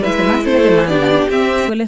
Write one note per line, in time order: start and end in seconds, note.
0.00 0.45 G#3
0.00 0.87 E4
0.00 0.42 B4
0.00 0.44 E5
0.44 0.84 A3
0.44 0.86 A4
0.44 0.87 C5
0.84 1.27 B3
0.84 1.29 D4
0.84 1.70 G4
0.84 1.29 D5
1.29 1.70 C4
1.29 1.70 E5